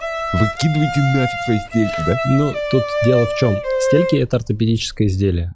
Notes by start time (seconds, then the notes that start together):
0.00 E5
0.55 F5
1.71 E5
2.53 D5
3.63 C5